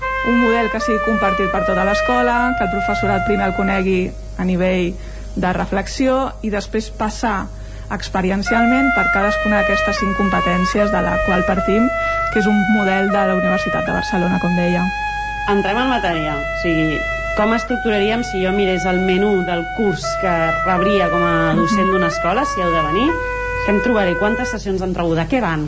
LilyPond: \new Staff \with { instrumentName = "trumpet" } { \time 4/4 \tempo 4 = 78 c''4 d''4 dis''4 f''4~ | f''4 dis''2.~ | dis''2. f''4 | dis''4 cis''4 dis''4 e''4 |
fis''4 dis''4 gis''2~ | gis''4 e''2 fis''4~ | fis''2 e''4 d''4 | cis''8 d''16 e''16 cis''4 b'2 | }